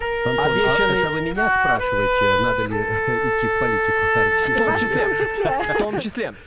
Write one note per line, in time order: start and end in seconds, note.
0.00 1.34 A#4
1.35 1.79 F#4
1.79 2.68 B4
2.70 5.58 A4
5.58 5.80 G#4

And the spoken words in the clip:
Антон, а обещанный... а это вы меня спрашиваете, надо ли идти в политику артиста? В том числе. В том числе. В том числе.